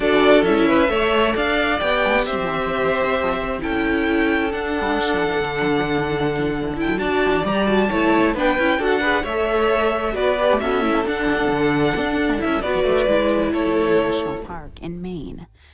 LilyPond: <<
  \new Staff \with { instrumentName = "violin" } { \time 4/4 \tempo 4 = 133 d''4 e''2 f''4 | g''4 e''2. | g''2 fis''2~ | fis''2. g''8 a''8~ |
a''8 ais''8 a''4. g''4 fis''8~ | fis''8 e''2 d''4 e''8~ | e''8 fis''2. e''8 | d''2 cis''2 | }
  \new Staff \with { instrumentName = "violin" } { \time 4/4 a'4. b'8 cis''4 d''4~ | d''4 c''2. | a'1~ | a'2.~ a'8 d''8~ |
d''4. cis''4 b'4 a'8 | b'8 cis''2 b'4 a'8~ | a'1 | b'2 a'2 | }
  \new Staff \with { instrumentName = "viola" } { \time 4/4 fis'4 e'4 a'2 | g'1 | e'2 d'2~ | d'2. e'8 fis'8~ |
fis'8 g'8 fis'8 e'4 d'8 e'8 fis'8 | gis'8 a'2 fis'8 g'8 fis'8 | e'8 d'2. e'8 | fis'4 e'2. | }
  \new Staff \with { instrumentName = "cello" } { \time 4/4 d'4 cis'4 a4 d'4 | b4 c'2. | cis'2 d'2 | d2.~ d8 d'8~ |
d'8 g4 a4 b8 cis'8 d'8~ | d'8 a2 b4 cis'8~ | cis'8 d'4 d4 d'4 cis'8 | b8 a8 gis4 a2 | }
>>